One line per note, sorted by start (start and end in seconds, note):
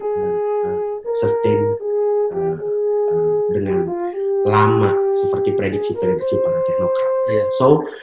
0.00 1.03 G#4
1.05 1.80 A#4
1.80 2.31 G#4
2.31 2.57 G4
2.58 3.61 G#4
3.64 3.87 G4
3.87 4.12 F4
4.12 5.68 G4
5.68 5.94 G#4
5.95 6.19 A#4
6.19 7.74 C5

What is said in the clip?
uh, uh, sustain uh, uh, dengan lama seperti prediksi-prediksi para teknokrat. Yeah. So